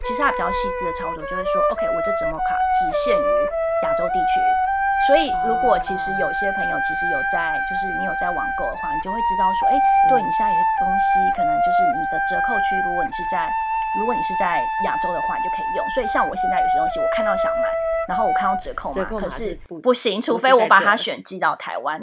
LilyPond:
\new Staff \with { instrumentName = "flute" } { \time 4/4 \tempo 4 = 103 b'2 cis''8 d''8 e''4 | fis''4 d''4 e''4 fis''4 | g''4 fis''4 g''2~ | g''2. a''8 ais''8~ |
ais''8 g''4 a''4 g''4 f''8~ | f''8 g''2 a''4.~ | a''2.~ a''8 g''8 | fis''4 e''2 fis''4 | }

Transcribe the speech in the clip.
其实它比较细致的操作，就会说，OK，我这折扣卡只限于亚洲地区。所以，如果其实哦有些朋友其实有在，就是你有在网购的话，你就会知道说，哎，对嗯你现在有些东西可能就是你的折扣区，如果你是在如果你是在亚洲的话，你就可以用。所以，像我现在有些东西，我看到想买，然后我看到折扣码，折扣码可是是不不行，除非我把它选寄到台湾。